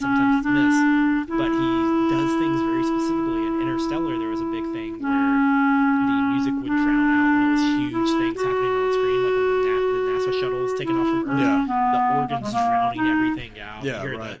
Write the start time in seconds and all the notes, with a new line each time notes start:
0.01 C#4
0.42 D4
1.27 E4
5.00 C#4
6.65 D4
7.91 E4
8.34 F#4
10.83 E4
11.25 C#4
11.66 B3
12.28 A#3
12.41 G#3
12.52 A#3
12.94 D#4